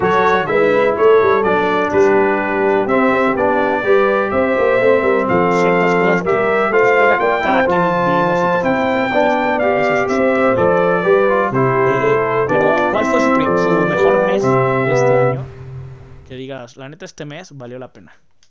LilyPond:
<<
  \new Staff \with { instrumentName = "trumpet" } { \time 4/4 \tempo 4 = 125 cis''4 e''4 cis''4 d''4 | b'2 e''4 d''4~ | d''4 e''2 f''4~ | f''4 e''4 f''4 g''4 |
a''2 g''2 | f''4 e''4 d''2 | c''2 d''4 e''4 | d''2 e''2 | }
  \new Staff \with { instrumentName = "horn" } { \time 4/4 a'4 b'4 a'2 | g'1 | b'4 c''4. ais'8 a'4~ | a'4 ais'4 c''4 d''8 c''8~ |
c''2. d''4~ | d''4 c''2 b'4 | g'4 a'4 g'8 f'8 e'4 | a'4 g'2. | }
  \new Staff \with { instrumentName = "trombone" } { \time 4/4 fis'4 e'2 d'4~ | d'2 c'4 d'4 | g'2 c'2~ | c'4 g'4 f'4. e'8 |
f'2 e'4 d'4 | g'2 a'4 g'8 f'8 | e'2 d'4 c'4~ | c'4 b4 c'4 b4 | }
  \new Staff \with { instrumentName = "tuba" } { \time 4/4 fis4 gis4 a8 g8 fis4 | g2 c'4 b4 | g4 c'8 ais8 a8 g8 f4~ | f4 g4 a4 ais8 c'8 |
f2 c'4 b4~ | b4 c'4 f4 g4 | c4 a4 b4 c'4 | f4 g4 c2 | }
>>